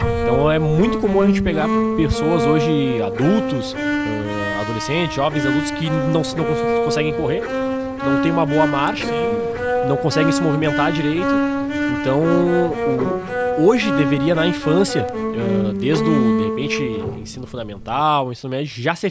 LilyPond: \new Staff \with { instrumentName = "double bass" } { \time 4/4 \tempo 4 = 113 ais4. a8 g4 a4 | ais2 c'4 d'4 | dis'2 d'4 c'4 | ais2 c'4 cis'4 |
d'4 ais4 b4 cis'4 | d'4 cis'4 d'4 cis'8 b8 | ais8 fis8 b4 cis'4 d'8 cis'8 | b8 a8 g4 a2 | }